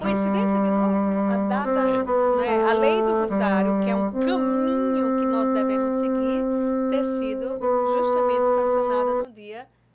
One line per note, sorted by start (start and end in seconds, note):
0.02 1.63 G3
1.63 2.04 C4
2.05 2.45 B3
2.45 3.27 A3
3.29 4.11 G3
4.11 7.60 C4
7.60 9.24 B3